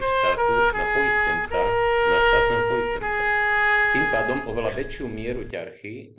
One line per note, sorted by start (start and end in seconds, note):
0.00 0.36 C5
0.36 0.72 A#4
0.72 1.47 G#4
1.50 3.00 A#4
3.01 4.51 G#4